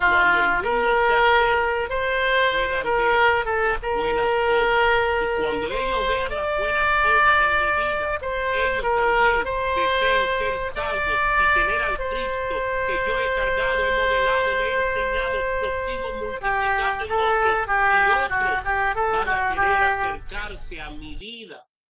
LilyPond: \new Staff \with { instrumentName = "oboe" } { \time 4/4 \tempo 4 = 95 f'4 ais'2 c''4~ | c''8 ais'4 a'8 ais'2~ | ais'4 c''4 d''2~ | d''4 c''4 ais'4 c''4~ |
c''4 d''2 c''4~ | c''1~ | c''2 g'4 a'4 | g'4 fis'8 g'8 a'8 fis'8 g'4 | }